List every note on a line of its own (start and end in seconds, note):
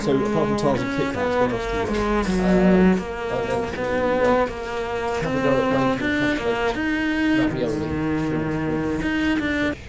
0.00 0.75 G#3
0.77 1.14 C#4
1.14 1.50 B3
1.50 1.88 A#3
1.88 2.25 G#3
2.27 2.97 F#3
2.97 3.72 A#3
3.76 4.48 B3
4.48 5.23 A#3
5.23 5.98 C4
6.00 6.36 D4
6.36 6.74 A#3
6.74 7.49 D#4
7.50 9.00 D#3
9.01 9.39 D#4
9.39 9.74 D4